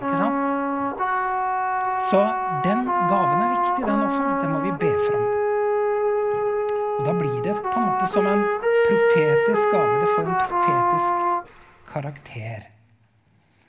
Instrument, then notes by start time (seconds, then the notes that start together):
trombone
0.00 C#4
0.98 F#4
2.85 F4
3.86 C#4
4.79 G#4
7.63 F#4
8.12 G#4
8.62 A#4
9.53 G#4
10.25 F#4
10.49 F4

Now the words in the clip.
ikke sant? Så den gaven er viktig, den også. Den må vi be fram. Og da blir det på en måte som en profetisk gave. Det får en profetisk karakter.